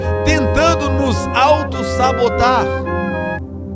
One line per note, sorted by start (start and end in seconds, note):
0.00 1.14 G#3
0.00 1.12 D#4
0.00 1.11 C5
0.00 1.70 G#5
1.11 1.69 C#4
1.11 1.69 F4
1.11 1.67 C#5
1.69 1.97 C4
1.69 2.27 G4
1.69 3.39 C5
1.69 2.24 E5
1.99 2.27 A#3
2.24 2.55 G#3
2.24 2.83 C4
2.24 2.53 F5
2.54 2.84 G3
2.54 2.82 G5
2.84 3.39 F3
2.84 3.12 F4
2.84 3.39 G#5
3.12 3.39 D#4